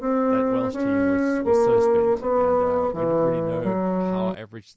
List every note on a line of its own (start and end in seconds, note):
0.00 0.72 C4
0.72 1.44 C#4
1.44 2.16 A#3
2.20 2.92 B3
2.92 3.63 E3
3.63 4.35 F#3